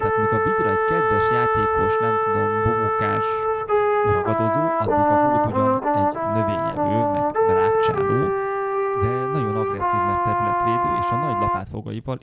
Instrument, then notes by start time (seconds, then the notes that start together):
trombone
0.00 A4
3.68 G#4
4.25 E4
4.89 D4
5.51 C4
5.83 D4
6.14 E4
6.75 D4
7.34 A4
7.94 G4
9.80 F4